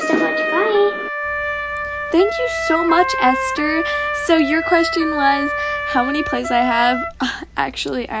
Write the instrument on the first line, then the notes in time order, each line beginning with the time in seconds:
trumpet
0.00 D#5
0.73 D5
2.18 E5
2.88 C5
3.56 D5
4.28 E5
4.99 D5
6.43 E5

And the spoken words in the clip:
so much. Bye. Thank you so much, Esther. So, your question was how many plays I have? Actually, I